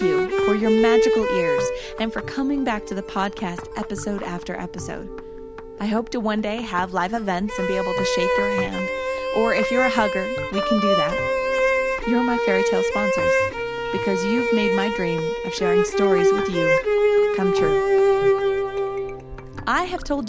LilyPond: \new Staff \with { instrumentName = "violin" } { \time 4/4 \tempo 4 = 100 fis'8 g'8 a'4 b'4 a'4~ | a'1~ | a'1~ | a'8 b'2 c''4.~ |
c''4. d''4 c''4. | ais'4. c''4 ais'4.~ | ais'2 gis'8 g'4 c''8 | gis'4 g'2. | }